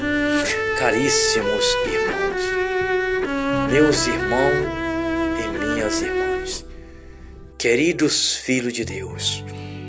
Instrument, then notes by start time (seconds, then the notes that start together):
cello
0.00 D4
0.48 A4
1.41 B4
1.86 A4
2.12 G4
2.31 F#4
3.25 C#4
3.69 D4
3.95 E4
4.18 F#4
4.63 E4
5.57 D4
5.81 E4
6.03 F#4